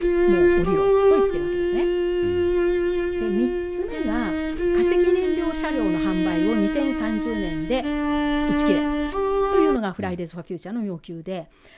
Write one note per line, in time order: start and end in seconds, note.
0.01 0.64 F4
0.64 1.29 G4
1.29 3.90 F4
3.91 4.57 D#4
4.57 5.22 F4
5.22 7.82 D#4
7.82 9.12 D4
9.12 9.76 G4